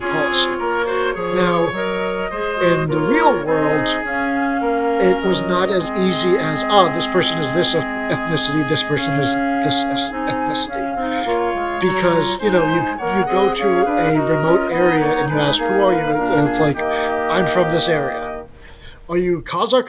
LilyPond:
<<
  \new Staff \with { instrumentName = "flute" } { \time 4/4 \tempo 4 = 104 cis''2. dis''4~ | dis''4 cis''4 dis''4 f''4~ | f''4 dis''2.~ | dis''2.~ dis''8 f''8~ |
f''4. gis''4 f''4.~ | f''8 ais''4 gis''4 fis''4 f''8~ | f''8 dis''4 fis''4 gis''8 f''4~ | f''4 dis''2. | }
  \new Staff \with { instrumentName = "oboe" } { \time 4/4 gis'4 ais'8 c''8 cis''2 | c''4 ais'4 gis'2 | ais'2 gis'2~ | gis'1~ |
gis'2.~ gis'8 cis''8~ | cis''4. c''4 cis''8 dis''8 cis''8 | b'8 ais'4 dis''8 cis''8 b'8 gis'8 b'8 | ais'8 gis'8 g'2. | }
  \new Staff \with { instrumentName = "clarinet" } { \time 4/4 f'4. fis'8 gis'4 ais'4 | gis'8 fis'8 f'4 dis'4 cis'4~ | cis'2 c'2~ | c'2.~ c'8 cis'8~ |
cis'4. dis'4 cis'8 dis'8 f'8~ | f'8 fis'8 f'8 dis'4 ais'8 gis'4~ | gis'8 fis'8 f'8 dis'2~ dis'8 | d'4 ais2. | }
  \new Staff \with { instrumentName = "bassoon" } { \time 4/4 cis'8 c'8 ais4 f4 fis4 | gis4 ais4 c'4 cis'4 | ais4 fis4 gis2~ | gis2.~ gis8 cis'8~ |
cis'4. c'4 cis'8 c'8 ais8 | gis8 fis4 gis4 ais8 c'8 cis'8 | d'8 dis'8 cis'8 b8 ais8 gis8 ais4 | ais,4 dis2. | }
>>